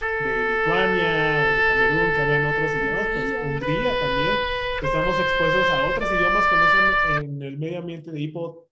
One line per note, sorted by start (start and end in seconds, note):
0.01 3.61 A4
3.61 4.81 B4
4.83 5.99 C5
5.99 7.19 D5